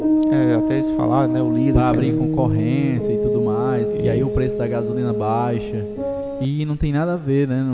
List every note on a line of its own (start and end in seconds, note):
0.00 1.96 D#4
1.96 2.96 D#3
2.97 5.96 G#3
5.96 6.45 C#4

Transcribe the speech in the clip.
É, até eles falaram, né? O líder. Para abrir concorrência e tudo mais, que Isso. aí o preço da gasolina baixa. E não tem nada a ver, né?